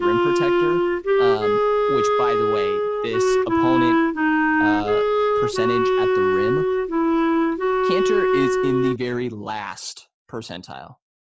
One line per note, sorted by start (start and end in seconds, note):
0.00 1.02 F4
1.04 1.38 G4
1.38 3.10 G#4
3.10 3.45 F#4
3.46 4.13 E4
4.13 4.82 D#4
4.83 5.52 G#4
5.53 6.88 F#4
6.88 7.57 E4
7.57 8.95 F#4